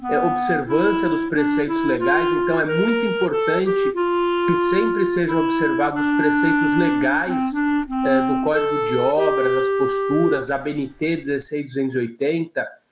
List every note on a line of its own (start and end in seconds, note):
0.00 0.65 B3
0.66 1.31 E4
1.33 1.65 D4
1.65 1.97 E4
1.97 2.63 F4
2.65 3.29 A#4
3.29 3.62 A4
3.63 3.93 G4
3.93 5.24 F4
5.24 5.89 E4
5.92 7.22 D4
7.25 7.51 C4
7.51 7.84 D4
7.87 8.50 C4
8.50 9.15 A4
9.16 10.46 G4